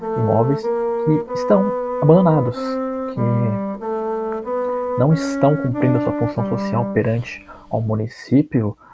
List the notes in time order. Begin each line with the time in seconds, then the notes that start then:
0.00 A3
0.61 A#3
1.27 B3
2.53 C4
3.15 G3
3.80 A3
4.43 B3
5.07 C#4
5.72 D4
6.35 G3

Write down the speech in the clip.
imóveis que estão abandonados, que não estão cumprindo a sua função social perante ao município,